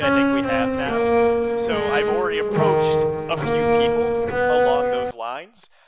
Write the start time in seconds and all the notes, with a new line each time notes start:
0.00 C#4
0.43 C4
0.87 A#3
1.71 G#3
2.56 D#3
3.43 A#3
4.29 B3